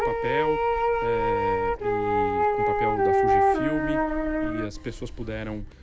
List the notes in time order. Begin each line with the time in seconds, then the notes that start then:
0.00 A#4
1.80 G#4
2.97 G4
3.54 D#4